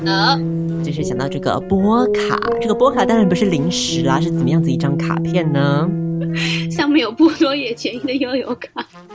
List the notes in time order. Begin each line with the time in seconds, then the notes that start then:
0.00 E3
0.99 F#3
1.94 G#3
2.44 A#3
2.92 B3
3.88 E3